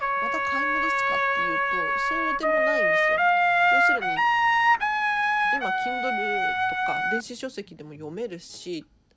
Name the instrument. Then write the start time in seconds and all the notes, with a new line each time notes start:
trumpet
0.00 C#5
2.42 D#5
3.17 F5
4.01 F#5
4.16 A#5
4.80 G#5
5.60 F#5